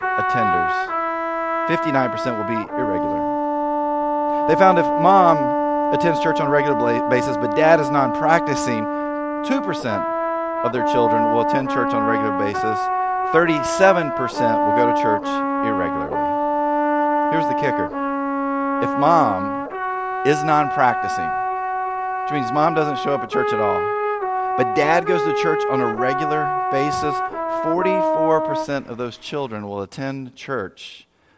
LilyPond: \new Staff \with { instrumentName = "trombone" } { \time 4/4 \tempo 4 = 67 fis'4 e'2 d'4~ | d'1~ | d'2. e'4 | d'4 cis'4 fis'4 e'4 |
d'4 cis'4 d'2 | cis'2 fis'2~ | fis'2 gis'4 fis'4 | gis'4 fis'4. e'8 dis'4 | }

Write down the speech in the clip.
attenders. 59% will be irregular. They found if mom attends church on a regular basis, but dad is non practicing, 2% of their children will attend church on a regular basis. 37% will go to church irregularly. Here's the kicker if mom is non practicing, which means mom doesn't show up at church at all, but dad goes to church on a regular basis, 44% of those children will attend church